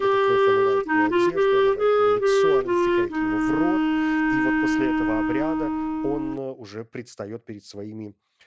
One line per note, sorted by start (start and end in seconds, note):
0.00 0.86 G4
0.86 1.08 D#4
1.09 1.31 F4
1.33 1.76 G4
1.76 2.19 G#4
2.19 2.63 G4
2.64 3.08 F4
3.08 6.37 D#4